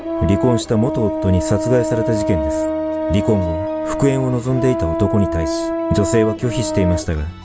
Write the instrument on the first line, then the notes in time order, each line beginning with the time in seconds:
horn
0.00 E4
0.64 D#4
4.47 E4
6.41 D#4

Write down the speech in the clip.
離婚した元夫に殺害された事件です。離婚後、復縁を望んでいた男に対し、女性は拒否していましたが、